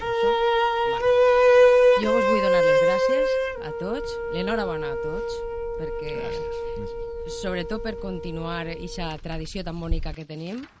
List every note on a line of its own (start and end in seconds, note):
0.00 1.00 A#4
1.00 2.02 B4
2.03 3.55 C5
3.55 9.14 A#4